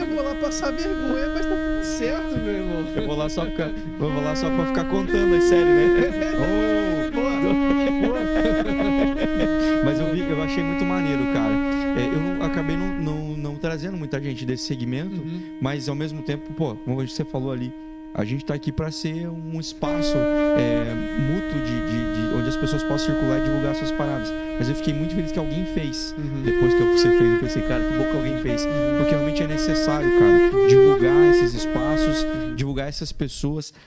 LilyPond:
\new Staff \with { instrumentName = "viola" } { \time 4/4 \tempo 4 = 59 dis'1 | c'4 f'4 dis'4 cis'4 | dis'8 cis'8 dis'4 cis'2~ | cis'4 dis'2.~ |
dis'2.~ dis'8 d'8~ | d'8 dis'2.~ dis'8~ | dis'2 f'4 dis'4 | d'4 dis'8 f'8 g'8 f'8 dis'4 | }